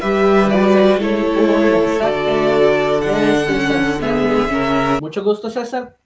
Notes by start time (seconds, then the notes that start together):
0.00 G3 G4 B4 E5
0.49 F#4 D5
0.99 A3 E4 A4 C#5
2.01 D3 F#4 D5
3.01 D4 F#5
3.47 C#4
4.00 B3 G#4 E5
4.48 C#3 C#4 A#4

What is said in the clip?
tenemos aquí un mensaje de César Cerna. Mucho gusto, César.